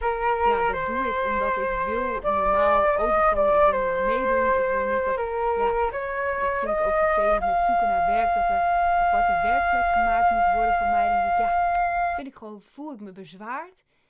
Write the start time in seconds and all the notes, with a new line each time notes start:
0.01 A#4
0.73 C5
2.23 D5
2.97 D#5
3.35 D5
3.72 C5
5.17 A#4
5.92 C#5
6.65 D#5
7.40 F5